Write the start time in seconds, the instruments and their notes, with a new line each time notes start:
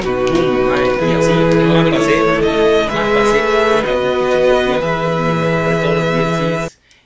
0.00 cello B2, violin F#4 B4
0.07 viola D#4
0.98 cello E3, viola E4, violin G#4
1.93 cello A3, violin A4 C#5
2.42 violin D#5
2.87 cello G#3, viola G#4, violin B4 E5
3.35 cello A3
3.83 cello B3, viola F#4, violin D#5
4.80 cello E3, viola G#4, violin E5